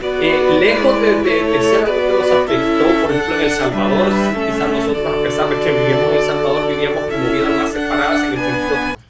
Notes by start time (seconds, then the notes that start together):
0.00 B3 F#4 B4 D5
0.62 G#3 E4
1.23 A3 A4 C#5
1.85 B3 F#4 B4 D5
2.46 C#4 E4 A4 E5
3.08 D4 F#5
3.71 G3 B4 E5
4.33 A3 C#4 A4
4.92 D3 F#4 D5
7.09 C#4 E4 E5
7.70 D4 F#5
8.35 B3 B4 G#5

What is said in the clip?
eh, lejos de, de, de, ser algo que nos afectó, por ejemplo en El Salvador, sí quizás nosotros a pesar de que vivíamos en El Salvador, vivíamos como vidas más separadas en el sentido, ah.